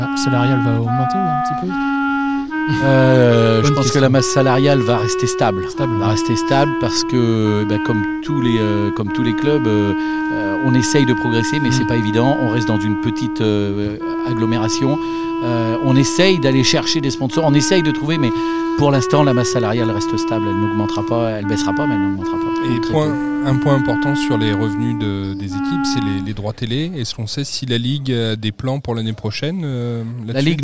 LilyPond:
\new Staff \with { instrumentName = "clarinet" } { \time 4/4 \tempo 4 = 73 cis'4 b4 cis'4 dis'4 | gis'4 fis'2 e'4~ | e'4 dis'4 e'4 dis'4~ | dis'1~ |
dis'4 e'2.~ | e'4 dis'4 e'4 fis'4 | e'2 d'4 e'4 | d'2. cis'4 | }